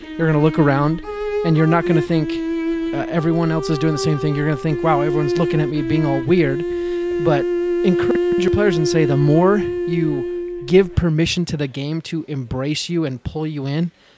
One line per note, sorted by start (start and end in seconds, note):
0.02 1.03 D#4
1.03 1.55 G#4
1.56 1.80 G4
1.80 2.07 F4
2.10 3.14 E4
3.17 4.68 G4
4.68 5.72 F4
5.76 6.27 E4
6.27 10.96 F4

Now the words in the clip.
you're going to look around, and you're not going to think uh, everyone else is doing the same thing. You're going to think, wow, everyone's looking at me being all weird. But encourage your players and say, the more you give permission to the game to embrace you and pull you in,